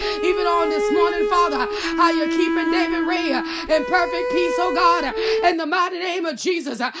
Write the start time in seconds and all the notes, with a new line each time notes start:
0.00 G#4
1.82 E4
3.70 B4
5.09 A4